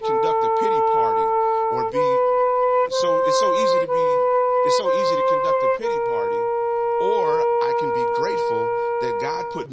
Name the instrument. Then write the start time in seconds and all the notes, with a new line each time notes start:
saxophone
0.00 A4
1.92 B4
2.89 C5
3.86 B4
4.82 C5
5.80 A#4